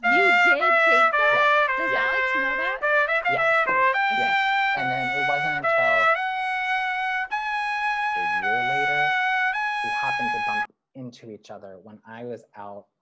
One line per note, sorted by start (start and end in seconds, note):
0.03 0.59 F5
0.60 1.12 E5
1.12 1.68 D5
1.68 2.80 C5
2.81 3.07 D5
3.07 3.21 E5
3.24 3.37 F5
3.37 3.66 E5
3.66 3.93 C5
3.93 4.77 G5
4.77 5.61 F#5
5.62 6.15 E5
6.15 7.27 F#5
7.30 8.42 G#5
8.42 9.53 F#5
9.53 10.65 G#5